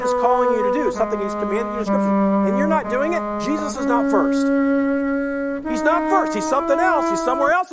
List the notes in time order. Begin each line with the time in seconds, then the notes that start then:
0.00 B3
0.94 G#3
1.85 G3
2.83 G#3
3.74 C#4
5.63 D#4
6.56 E4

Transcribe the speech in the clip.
is calling you to do, something He's commanded you in Scripture, and you're not doing it, Jesus is not first. He's not first. He's something else. He's somewhere else